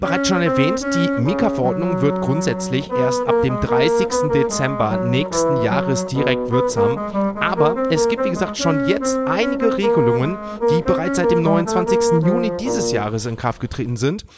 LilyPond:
\new Staff \with { instrumentName = "bassoon" } { \time 4/4 \tempo 4 = 147 cis'4 c'4 cis'4 cis4 | fis2. b4 | ais8 gis8 ais4 b8 ais8 gis4 | fis4 e4 fis4 b,4 |
b8 ais8 gis8 g8 gis8 ais8 c'8 ais8 | c'8 gis8 cis'4 c'4 cis'8 c'8 | ais4 gis4 ais8 c'8 cis'8 ais8 | g8 a8 ais4 f4 ais,4 | }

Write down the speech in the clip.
bereits schon erwähnt, die Mika-Verordnung wird grundsätzlich erst ab dem 30. Dezember nächsten Jahres direkt wirksam. Aber es gibt, wie gesagt, schon jetzt einige Regelungen, die bereits seit dem 29. Juni dieses Jahres in Kraft getreten sind,